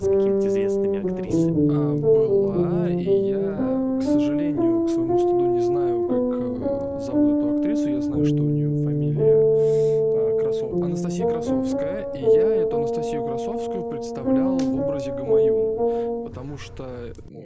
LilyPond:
\new Staff \with { instrumentName = "tuba" } { \time 4/4 \tempo 4 = 118 g2 fis8 e8 d4 | a8 g8 f4 g4 c'4 | d'4 e'4 f'2 | b4 cis'4 d'2 |
d2 a2~ | a4 f4 ais8 c'8 cis'4 | a4 ais2. | c'4 cis'4 a4 ais4 | }